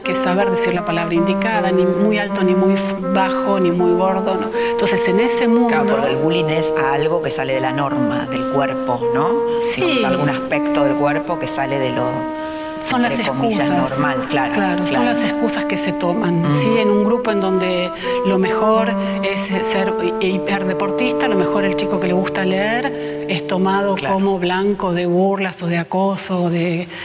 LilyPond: \new Staff \with { instrumentName = "bassoon" } { \time 4/4 \tempo 4 = 80 c'8 ais8 gis8 g8 f4 g4 | c'4 a4 ais2 | dis2 dis'8 d'8 c'4 | ais4 c'4 d'4 dis'4~ |
dis'2 d'8 c'8 d'4~ | d'2 b4 e'4 | b8 a8 g4 a4 d4~ | d1 | }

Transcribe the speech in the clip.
que saber decir la palabra indicada, ni muy alto, ni muy bajo, ni muy gordo. ¿no? Entonces, en ese mundo... Claro, el bullying es algo que sale de la norma, del cuerpo, ¿no? Sí. algún aspecto del cuerpo que sale de lo son las excusas. normal, claro, claro. son las excusas que se toman. ¿sí? En un grupo en donde lo mejor es ser hiperdeportista, lo mejor el chico que le gusta leer es tomado como blanco de burlas o de acoso o de